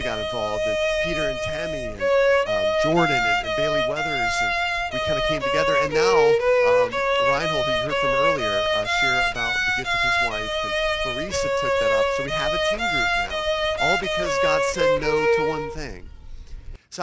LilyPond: \new Staff \with { instrumentName = "violin" } { \time 4/4 \tempo 4 = 122 dis''1 | cis''4 dis''4 f''4 dis''4 | f''2 dis''4 cis''4 | ais'4 b'4 cis''4 dis''4 |
cis''4 dis''4 f''4 fis''4 | f''4 dis''2 cis''4~ | cis''4 dis''4 f''4 dis''4 | f''8 dis''8 cis''4 c''8 ais'4. | }